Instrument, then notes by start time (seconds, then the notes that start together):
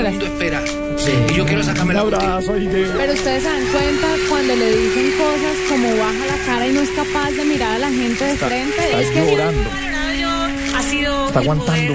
viola
0.00 D4
2.06 F#4
8.63 G#4
9.67 C#4